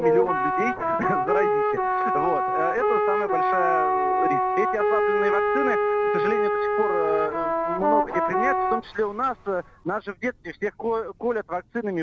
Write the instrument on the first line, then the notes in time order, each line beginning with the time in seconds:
trombone
0.00 A#3
0.26 F#4
0.80 E4
1.02 F#4
1.26 G#4
1.76 F#4
2.80 G#4
3.28 F#4
4.78 G#4
7.31 E4
7.80 D4
8.12 E4
8.31 F#4